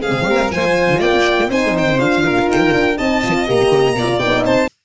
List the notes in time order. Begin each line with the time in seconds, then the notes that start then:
0.00 G#3 C4 G#4 F5
0.25 G3 A#4
0.50 F3 F4 C5 G#5
0.99 A#3 D5 G5
1.49 C4 D#4 C5 G#5
1.77 G5
1.97 D4 F4 F5
2.25 A#4
2.47 D#4 G5
2.73 D4
2.97 C4 D#4 D#5 A5
3.23 F4
3.47 A#3 G4 A#5
3.97 F4 D5
4.18 D#4 G5
4.25 B3
4.44 C4 C5 A5